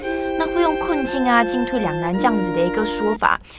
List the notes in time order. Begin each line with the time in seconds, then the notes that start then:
0.00 E4 G4 C5 G5
1.06 F4 A5
2.12 D4 A#4 A#5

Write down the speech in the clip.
那会用困境啊、进退两难这样子的一个说法，